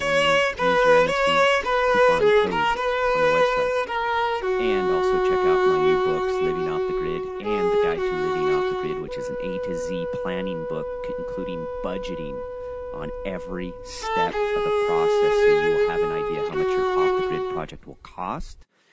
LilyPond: \new Staff \with { instrumentName = "violin" } { \time 4/4 \tempo 4 = 109 cis''4 b'4 cis''4 b'4 | gis'8 ais'8 b'2 ais'4 | fis'1~ | fis'4. gis'4 fis'4.~ |
fis'8 b'2.~ b'8~ | b'1~ | b'4. a'8 gis'2~ | gis'2 fis'2 | }